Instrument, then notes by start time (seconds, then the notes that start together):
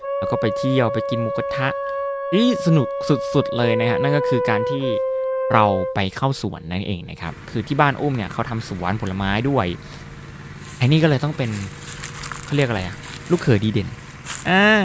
horn
0.00 C#5
3.60 B4
4.80 C5
5.98 A#4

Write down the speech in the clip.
แล้วก็ไปเที่ยวไปกินหมูกระทะที่สนุกสุดๆเลยนะฮะนั่นก็คือการที่เราไปเข้าสวนนั่นเองนะครับ คือที่บ้านอุ้มเนี่ยเขาทำสวนผลไม้ด้วยไอ้นี่ก็เลยต้องเป็นเขาเรียกอะไรอะลูกเขยดีเด่นอ่า